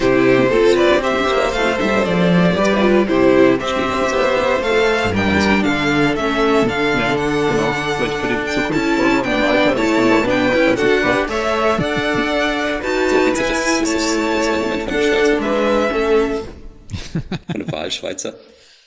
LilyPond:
<<
  \new Staff \with { instrumentName = "violin" } { \time 4/4 \tempo 4 = 117 c''4. d''8 e''4 f''8 e''8 | d''2 c''4 e''4~ | e''4 f''4 g''4 f''4 | e''4 f''4 fis''2~ |
fis''8 g''8 a''4 g''4 a''4 | g''4 fis''4 e''4 fis''4~ | fis''4 a''4 gis''4 a''4~ | a''4 fis''4 e''2 | }
  \new Staff \with { instrumentName = "violin" } { \time 4/4 g'4 a'8 b'8 c''2~ | c''4 b'4 g'4 c''4~ | c''2 ais'4 a'4~ | a'1~ |
a'2 d''4 cis''4 | b'4 a'8 b'8 cis''4 d''4~ | d''4 b'2 cis''4~ | cis''4 a'4 b'4 a'4 | }
  \new Staff \with { instrumentName = "viola" } { \time 4/4 e'4 f'4 g'4 a'4~ | a'4 g'8 f'8 e'4 g'4~ | g'4 a'4 d'2 | cis'4 d'2.~ |
d'4 e'4 d'4 e'4 | d'8 e'8 fis'8 g'8 a'2~ | a'4 fis'4 e'2~ | e'4 d'2 cis'4 | }
  \new Staff \with { instrumentName = "cello" } { \time 4/4 c4 c'4. ais8 a8 g8 | f4 g4 c4 c'4 | b4 a4 g4 d4 | a4 d2. |
d'4 cis'4 b4 a4 | b8 cis'8 d'4 a4 d'4~ | d'4 dis'4 e'4 a4~ | a4 d'4 gis4 a4 | }
>>